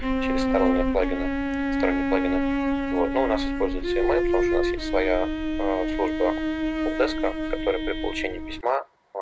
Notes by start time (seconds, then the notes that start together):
0.00 C4
1.00 C#4
3.83 F4
4.77 D#4